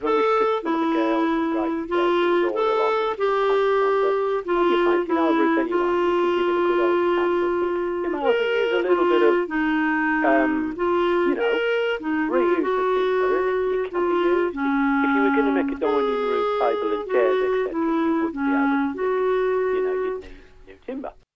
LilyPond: \new Staff \with { instrumentName = "clarinet" } { \time 4/4 \tempo 4 = 95 a'4 e'2 f'4 | a'4 g'2 f'4 | e'4 f'2.~ | f'4 ais'4 f'4 dis'4~ |
dis'4 f'4 ais'4 dis'8 f'8 | fis'2 f'4 cis'4~ | cis'4 gis'2 fis'4 | e'4 cis'4 fis'2 | }